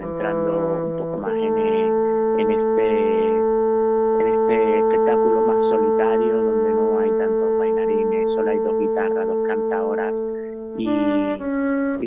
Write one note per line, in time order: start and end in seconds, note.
0.00 1.20 E3
1.23 10.83 A3
10.83 11.38 D4
11.38 11.98 C#4